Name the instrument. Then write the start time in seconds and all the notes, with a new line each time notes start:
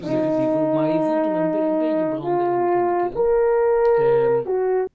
horn
0.03 D#4
2.22 F4
3.15 A#4
4.46 F#4